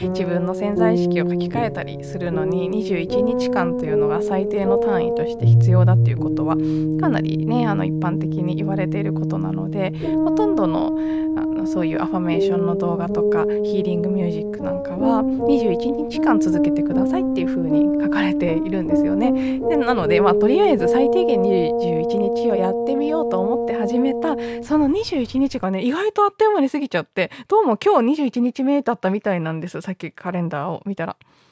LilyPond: \new Staff \with { instrumentName = "tuba" } { \time 4/4 \tempo 4 = 78 fis4 f4 cis4 fis4 | b4 gis4 ais4 ais,4 | dis1~ | dis4 dis'2. |
g4 gis2 cis'8 c'8 | ais4 dis'8 d'8 c'4 d'4 | dis'8 d'8 c'8 ais8 gis4 ais4~ | ais1 | }